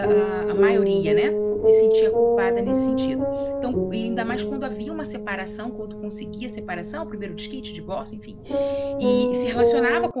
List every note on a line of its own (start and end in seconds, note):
0.02 0.55 G#3
0.55 1.04 G3
1.04 1.57 G#3
1.62 2.12 A3
2.12 2.65 A#3
2.66 3.18 C4
3.18 3.71 C#4
3.73 4.26 F#3
4.26 8.49 G#3
8.49 9.01 C#4
9.01 9.54 B3
9.56 10.09 A#3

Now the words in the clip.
a, a maioria, né? Se sentia culpada nesse sentido. Então, ainda mais quando havia uma separação, quando conseguia separação, primeiro desquite, divórcio, enfim. E, e se relacionava com